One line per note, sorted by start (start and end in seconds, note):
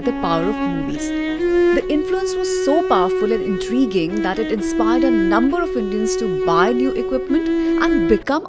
0.00 0.91 C#4
0.95 1.38 D#4
1.38 1.80 F4
1.80 4.07 F#4
4.10 4.33 E4
4.33 4.55 D#4
4.59 5.50 E4
5.51 7.29 F#4
7.29 8.19 E4